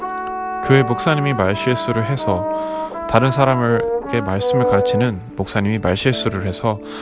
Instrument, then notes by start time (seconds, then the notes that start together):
trombone
0.00 F#4
1.47 E4
2.17 D#4
2.92 E4
3.65 A#3
4.03 C#4
4.36 B3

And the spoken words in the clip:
교회 목사님이 말실수를 해서 다른 사람에게 말씀을 가르치는 목사님이 말실수를 해서